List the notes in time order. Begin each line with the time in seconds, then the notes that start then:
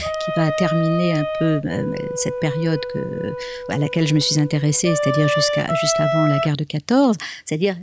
0.00 D#5
1.61 B4
4.83 D5
5.67 E5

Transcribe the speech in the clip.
qui va terminer un peu cette période que, à laquelle je me suis intéressée, c'est-à-dire jusqu'à juste avant la guerre de 14, c'est-à-dire